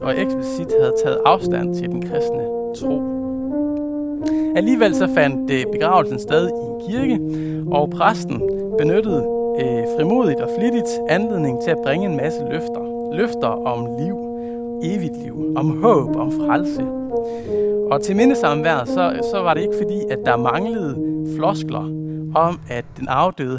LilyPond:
\new Staff \with { instrumentName = "tuba" } { \time 4/4 \tempo 4 = 86 c'4 a4 f4 ais4 | c'4 d'4 dis'4 c'4 | gis4 ais4 dis4 f4 | g8 a8 ais2.~ |
ais1~ | ais2 dis4 dis'8 d'8 | c'8 ais8 gis4 ais4 c'8 ais8 | gis4 ais4 dis2 | }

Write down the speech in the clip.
og eksplicit havde taget afstand til den kristne tro. Alligevel så fandt øh, begravelsen sted i en kirke, og præsten benyttede øh, frimodigt og flittigt anledning til at bringe en masse løfter. Løfter om liv, evigt liv, om håb, om frelse. Og til mindesamværet, så, så var det ikke fordi, at der manglede floskler om, at den afdøde,